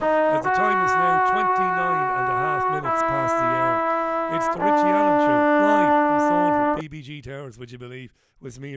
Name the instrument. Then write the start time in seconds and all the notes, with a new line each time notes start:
trombone
0.00 D#4
0.44 F#4
2.84 E4
4.60 D4